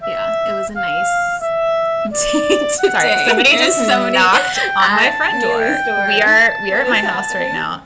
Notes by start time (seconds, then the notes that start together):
0.00 E5
0.74 F5
1.40 E5
2.10 D5
2.77 F#5
3.49 E5
4.22 F#5
4.54 G5
4.90 A5
5.58 G5
6.29 A5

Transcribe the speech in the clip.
Yeah, it was a nice today. Sorry, somebody just just knocked on my front door. Door. We are we are at my house right now,